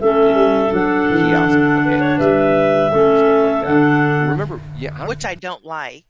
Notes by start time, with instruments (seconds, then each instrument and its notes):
0.00 tuba A3, clarinet C#4 A4 E5
0.34 tuba G3
0.69 tuba F#3, clarinet D4 F#5
1.10 tuba E3
1.46 tuba D3
1.85 clarinet B4
2.00 clarinet C#5
2.17 tuba G3, clarinet B4 E5
2.91 tuba A3, clarinet C#4 A4
3.64 tuba D3, clarinet D4 F#5